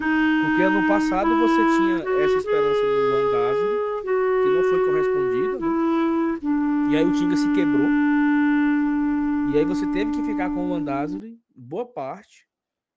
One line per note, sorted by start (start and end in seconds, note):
0.00 1.19 D#4
1.20 2.00 E4
2.02 2.42 F#4
2.43 4.03 G#4
4.03 5.57 F#4
5.57 6.37 E4
6.41 11.20 D4